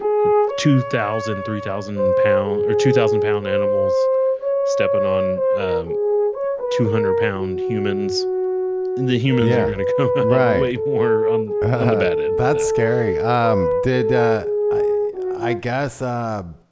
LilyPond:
\new Staff \with { instrumentName = "horn" } { \time 4/4 \tempo 4 = 123 gis'4 cis''2. | c''4 gis'2 c''4~ | c''4 cis''2 c''8 ais'8 | gis'4 cis''8 b'8 ais'4 fis'4~ |
fis'2. ais'4 | b'2 a'4. gis'8 | a'2.~ a'8 b'8~ | b'8 a'4 gis'4. fis'8 f'8 | }